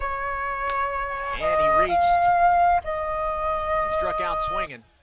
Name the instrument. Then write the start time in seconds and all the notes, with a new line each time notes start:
flute
0.00 C#5
1.39 D#5
1.87 F5
2.84 D#5